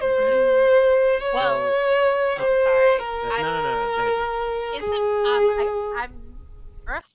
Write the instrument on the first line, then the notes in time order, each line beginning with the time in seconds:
violin
0.00 C5
1.20 C#5
2.39 C5
2.98 A#4
4.80 G#4